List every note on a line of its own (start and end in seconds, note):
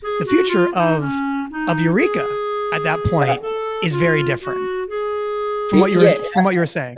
0.02 0.26 G#4
0.26 0.48 F#4
0.48 0.73 F4
0.76 0.99 D#4
0.99 1.48 C#4
1.49 1.94 D#4
1.94 3.40 G#4
3.40 3.89 A4
3.90 4.38 F4
4.41 4.87 F#4
4.87 6.34 G#4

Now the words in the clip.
the future of of Eureka at that point yeah. is very different from what you were yeah, from what you were saying.